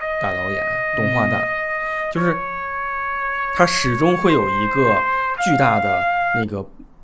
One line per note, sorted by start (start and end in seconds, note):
0.00 2.14 D#5
2.15 4.29 C#5
4.29 5.36 C5
5.37 6.43 F5